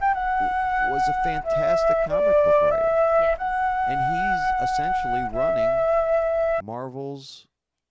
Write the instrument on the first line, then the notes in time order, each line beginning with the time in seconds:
flute
0.00 G5
0.14 F#5
1.43 E5
2.09 D5
2.71 E5
3.38 F#5
5.32 E5